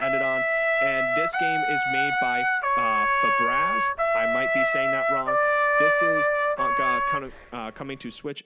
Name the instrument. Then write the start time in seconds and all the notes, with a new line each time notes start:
trumpet
0.00 E5
1.32 F#5
2.62 C#5
3.97 E5
5.25 D5
6.57 C#5